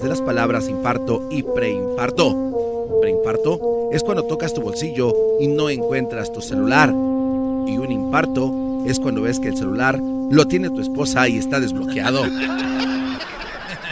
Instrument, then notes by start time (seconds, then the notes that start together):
tuba
0.00 C4
1.45 B3
2.16 C4
2.52 A#3
2.88 A3
3.59 A#3
5.06 A3
5.77 A#3
6.50 C4